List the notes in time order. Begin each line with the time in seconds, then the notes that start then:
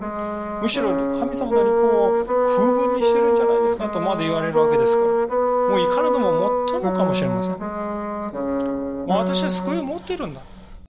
0.00 G#3
0.72 C#3
1.49 A#3
2.26 B3
2.99 A#3
3.79 G#3
4.52 A#3
5.28 B3
6.81 F#3
7.58 G#3
8.32 C#3
9.08 F#3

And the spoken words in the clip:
むしろ神様の立法を空分にしてるんじゃないですかとまで言われるわけですから。もう怒るのも最もかもしれません。もう私は救いを持ってるんだ。